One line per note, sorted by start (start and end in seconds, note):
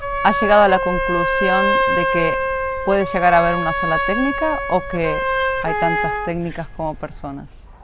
0.00 0.66 C#5
0.66 2.98 C5
2.98 4.98 C#5
5.02 5.65 C5
5.65 6.32 G#4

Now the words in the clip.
¿has llegado a la conclusión de que puedes llegar a ver una sola técnica o que hay tantas técnicas como personas?